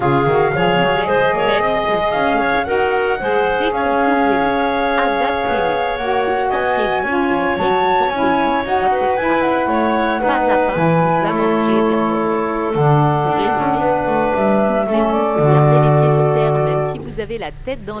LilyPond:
<<
  \new Staff \with { instrumentName = "flute" } { \time 4/4 \tempo 4 = 113 f''2 dis''2 | f''4 fis''2 f''4~ | f''2.~ f''16 fis''8.~ | fis''16 gis''2 a''4 gis''8.~ |
gis''16 fis''4 gis''8 fis''2~ fis''16~ | fis''16 gis''4 cis''2~ cis''8. | fis''2. e''4~ | e''8 d''2.~ d''8 | }
  \new Staff \with { instrumentName = "clarinet" } { \time 4/4 gis'4 cis''4 c''8 cis''8 dis''4~ | dis''8 cis''8 ais'4 c''4 cis''4~ | cis''1~ | cis''16 dis''4 cis''2~ cis''8.~ |
cis''8. b'4. cis''4 b'8.~ | b'4~ b'16 a'2~ a'8.~ | a'2 b'2 | a'1 | }
  \new Staff \with { instrumentName = "saxophone" } { \time 4/4 f'8 fis'8 gis'2.~ | gis'4 fis'4 gis'2~ | gis'2.~ gis'16 fis'8.~ | fis'4~ fis'16 f'4 fis'4 e'8.~ |
e'16 fis'4 e'2 dis'8.~ | dis'16 e'2.~ e'8. | d'1 | cis'4 fis'2. | }
  \new Staff \with { instrumentName = "double bass" } { \time 4/4 cis8 dis8 f8 fis8 gis8 ais8 c'8 gis8 | cis'4 dis'4 gis4 cis'4~ | cis'2~ cis'16 b4 ais8.~ | ais16 b4 cis'4 fis4 cis'8.~ |
cis'16 dis'4 e'4 a4 b8.~ | b16 e4 a2~ a8. | d4 d'8 cis'8 b8 a8 g4 | a4 d2. | }
>>